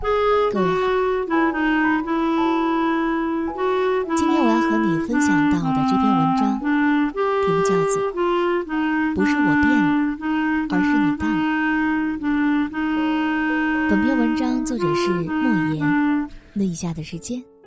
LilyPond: \new Staff \with { instrumentName = "clarinet" } { \time 4/4 \tempo 4 = 118 gis'4 fis'4. e'8 dis'4 | e'2. fis'4 | e'2 d'4 c'4~ | c'4 d'4 g'2 |
f'4 dis'4 d'2 | dis'4 d'4 dis'2 | d'4 dis'2.~ | dis'4 f'4 dis'4 d'4 | }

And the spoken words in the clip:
各位好，今天我要和你分享到的这篇文章，题目叫做《不是我变了，而是你淡了》。本篇文章作者是莫言，那以下的时间，